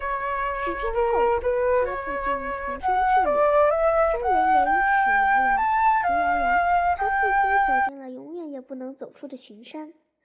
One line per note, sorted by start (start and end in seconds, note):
0.00 0.93 C#5
0.93 1.40 A#4
1.42 1.85 B4
1.85 2.78 C#5
2.80 3.25 F#5
3.25 3.70 D5
3.70 4.16 E5
4.22 4.65 F#5
4.65 5.57 G5
5.57 6.03 A5
6.03 6.96 F5
6.97 7.89 G5